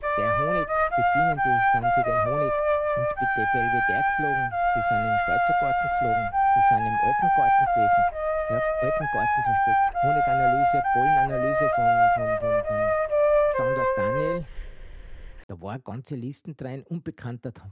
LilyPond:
\new Staff \with { instrumentName = "flute" } { \time 4/4 \tempo 4 = 133 d''4. dis''8 f''4 g''4 | f''8 dis''8 d''2 g''4~ | g''2 f''2~ | f''2 g''4 gis''4 |
g''4 f''4 dis''2 | gis''4 g''4 f''2 | g''4 dis''4 f''4 dis''8 d''8 | dis''4 d''4 c''2 | }